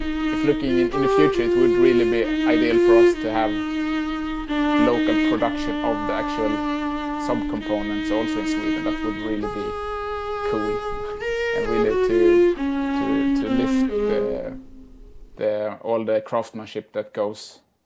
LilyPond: \new Staff \with { instrumentName = "viola" } { \time 4/4 \tempo 4 = 134 dis'4. f'8 g'4 f'4~ | f'4 dis'4 f'4 dis'4~ | dis'2 d'4 dis'4 | d'1~ |
d'4 dis'2.~ | dis'4 gis'2.~ | gis'4 ais'4 gis'8 fis'8 f'4 | cis'2 c'4 gis4 | }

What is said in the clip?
if looking in, the future, it would really be ideal for us to have local production of the actual subcomponents also in Sweden. That would really be cool and really to lift all the craftsmanship that goes